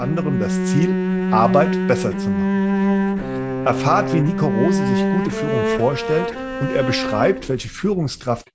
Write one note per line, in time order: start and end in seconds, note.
0.00 2.11 F#3
2.13 3.18 G3
3.19 4.24 C3
4.24 5.30 G3
5.31 5.80 A3
5.80 6.33 A#3
6.34 7.39 C4